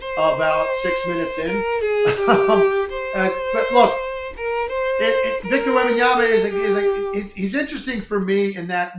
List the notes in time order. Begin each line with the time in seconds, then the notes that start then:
0.00 C5
1.45 A#4
1.81 G#4
2.16 G4
2.89 C5
4.37 A#4
4.68 C5
5.43 A#4
6.14 A4
6.50 G4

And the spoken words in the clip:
about six minutes in. um, uh, but look, it, it, Victor Wembanyama is a, is a it, he's interesting for me in that